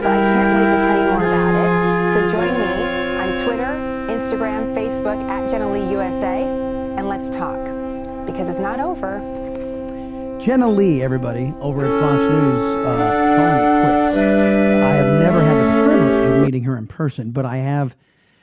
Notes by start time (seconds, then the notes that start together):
0.00 G3 E4 A#4 G5
1.16 F3 F4 G#4 G#5
2.34 C4 C#5 G5
3.53 E4 C5
11.79 C#4 A4
12.95 D4 F#5
14.12 G3 B4 E5
15.29 A3 C#4 A4
15.90 G4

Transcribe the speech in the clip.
So I can't wait to tell you more about it. So join me on Twitter, Instagram, Facebook at Jenna Lee USA, and let's talk because it's not over. Jenna Lee, everybody, over at Fox News, uh, calling it quits. I have never had the privilege of meeting her in person, but I have